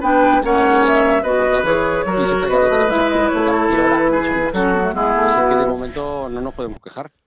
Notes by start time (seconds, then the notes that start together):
0.00 B3 D4 B4 G5
0.42 A#3 C#4 C#5 F#5
0.87 E5
1.22 B3 F#4 B4 D#5
1.62 E3 G#4 C#5
2.05 F#3 F#4 A#4
2.48 B3 B4 D#5
2.69 A3
2.87 G#3 E4 E5
3.09 D#5
3.28 A3 C#5
3.51 A4
3.68 E3 B4
4.11 G#4
4.52 F#3 C#4 F#4 A4
4.74 B3
4.83 A3
4.93 G#3 B3 E4 G#4
5.15 A3
5.34 B3 F#4